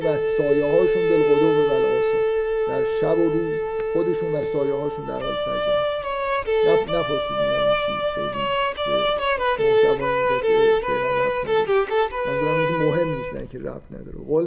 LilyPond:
\new Staff \with { instrumentName = "violin" } { \time 4/4 \tempo 4 = 144 a'1~ | a'1~ | a'1~ | a'8 d''2 cis''4 a'8~ |
a'8 d''2.~ d''8 | cis''4 d''4 cis''8 b'8 a'4 | b'4 a'4 b'4. a'8 | g'8 a'8 b'2. | }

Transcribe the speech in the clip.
و سایه هاشون بالغدو و آسال در شب و روز خودشون و سایه هاشون در حال سجده هستن. نپرسید یعنی چی؟ خیلی به محتوای این قطعه فعلا رب نداره. منظورم اینه که مهم نیست نه اینکه رب نداره. قول